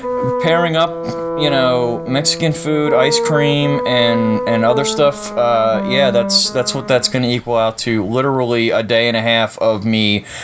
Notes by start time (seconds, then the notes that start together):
0.00 B3
0.70 E3
2.83 A#3
3.58 B3
4.65 A3
4.99 G#3
5.70 G3
6.42 G#3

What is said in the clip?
pairing up, you know, Mexican food, ice cream, and and other stuff. Uh, yeah, that's that's what that's going to equal out to. Literally a day and a half of me